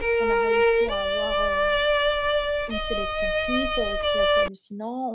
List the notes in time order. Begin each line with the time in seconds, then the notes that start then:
0.00 A#4
0.88 D5
2.70 D#5
4.03 D5